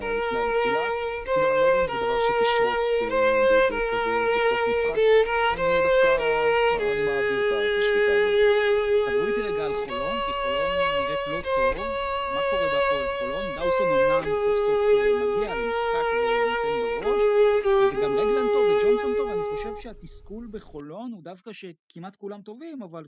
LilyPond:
\new Staff \with { instrumentName = "violin" } { \time 4/4 \tempo 4 = 97 ais'2 c''4 ais'4~ | ais'4 c''4 ais'2 | a'8 ais'8 c''4 ais'4 gis'4~ | gis'1 |
cis''2~ cis''8 c''8 cis''4~ | cis''2 c''4 gis'4~ | gis'4 ais'2~ ais'8 gis'8~ | gis'8 g'8 gis'2. | }